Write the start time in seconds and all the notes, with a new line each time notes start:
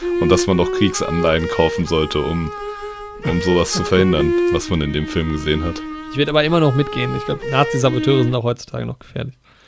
0.01 F4
0.48 F#4
0.93 G#4
1.36 A#4
1.84 G#4
3.23 A#4
3.69 G#4
3.93 F#4
4.16 F4
4.60 D#4
6.48 G#4
7.41 A#4
7.83 D#4